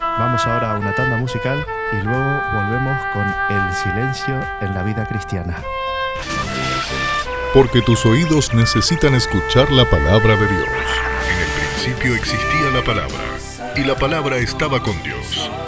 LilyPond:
\new Staff \with { instrumentName = "oboe" } { \time 4/4 \tempo 4 = 147 e'2 a'4 b'4 | a'4 g'2.~ | g'1~ | g'4.~ g'16 c''4. d''8 e''16~ |
e''8. d''4 b'4 c''4~ c''16~ | c''8. d''4 a'2~ a'16~ | a'1~ | a'2 d''4. e''8 | }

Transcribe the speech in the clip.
Vamos ahora a una tanda musical y luego volvemos con el silencio en la vida cristiana. Porque tus oídos necesitan escuchar la palabra de Dios. En el principio existía la palabra y la palabra estaba con Dios,